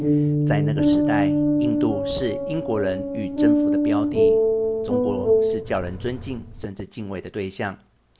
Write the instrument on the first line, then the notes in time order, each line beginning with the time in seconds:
tuba
0.00 D3
0.76 D4
1.86 C#4
3.36 D4
4.14 A3
4.89 B3
5.24 A3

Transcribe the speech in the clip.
在那个时代，印度是英国人欲征服的标的，中国是叫人尊敬甚至敬畏的对象。